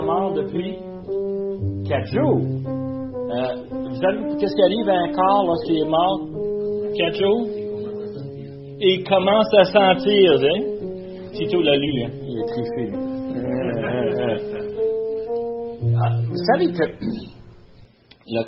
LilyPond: \new Staff \with { instrumentName = "tuba" } { \time 4/4 \tempo 4 = 114 g4 fis4 g4 g,4 | c4 c'4 b4 c'4 | d'4 dis'8 d'8 c'8 ais16 gis16 dis'8 dis8 | gis2.~ gis8 cis8~ |
cis4. cis'4 c'4 ais8 | gis8 fis4 gis4 cis4 ais8~ | ais8 c'4 cis'8 cis8 gis4. | a4 ais4 ais,4 f4 | }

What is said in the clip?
mort depuis quatre jours. Euh, vous savez qu'est-ce qui arrive à un corps lorsqu'il est mort? Quatre jours? Et il commence à sentir. Hein? Tito l'a lu, hein? il est triché. Euh, euh, euh. Ah, vous savez que le